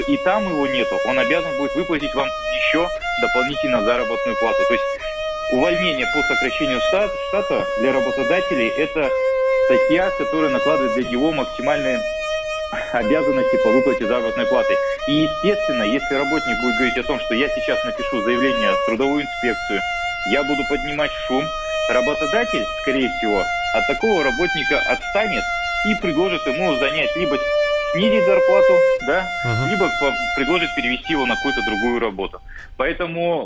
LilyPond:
\new Staff \with { instrumentName = "violin" } { \time 4/4 \tempo 4 = 60 cis''2 dis''4 f''8 dis''8 | cis''4 dis''4 f''8 dis''8 cis''4~ | cis''4 c''4 cis''4 dis''4~ | dis''4 c''4 cis''4 dis''4 |
f''4 dis''4 cis''4 f''4~ | f''4 dis''2 f''4 | g''4 f''4 dis''4 d''4 | c''4 f''2 g''4 | }